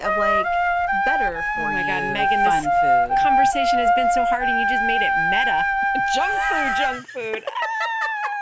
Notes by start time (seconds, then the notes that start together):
0.03 D#5
0.43 F5
0.87 G5
1.33 G#5
2.17 G5
2.63 F5
3.08 G5
3.52 F5
4.39 G5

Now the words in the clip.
of like better for Oh my you God, Megan, this fun food. conversation has been so hard and you just made it meta. junk food, junk food.